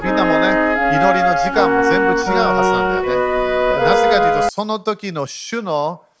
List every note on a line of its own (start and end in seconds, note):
0.00 0.77 C4
0.00 0.75 D#4
0.00 1.50 G#4
0.00 0.75 D#5
0.75 2.25 C#4
0.75 1.53 C#4
0.75 1.50 F5
1.52 2.25 A#3
1.52 2.25 F#4
1.52 3.04 F#5
2.25 3.00 F#3
2.25 3.77 F#4
2.25 3.00 A#4
3.02 3.78 B3
3.02 4.49 B4
3.02 3.76 D#5
3.76 4.15 A#3
3.76 4.49 G#4
3.76 4.49 F5
4.15 4.49 G#3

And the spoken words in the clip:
みんなもね、祈りの時間も全部違うはずなんだよね。なぜかというと、その時の主の